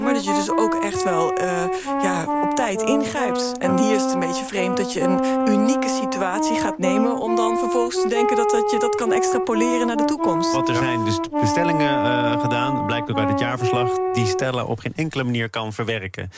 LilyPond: \new Staff \with { instrumentName = "saxophone" } { \time 4/4 \tempo 4 = 133 cis'8 d'8 e'4 fis'2 | cis'4 d'4 a4 b4 | c'2 b4 c'4~ | c'2 dis'4 c'4 |
f'4. fis'8 gis'2 | fis'4 e'4 d'8 e'4.~ | e'4 d'2.~ | d'4 cis'4 fis'2 | }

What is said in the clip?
maar dat je dus ook echt wel uh, ja, op tijd ingrijpt. En hier is het een beetje vreemd dat je een unieke situatie gaat nemen om dan vervolgens te denken dat, dat je dat kan extrapoleren naar de toekomst. Er zijn dus bestellingen uh, gedaan, blijkt ook uit het jaarverslag, die stellen op geen enkele manier kan verwerken.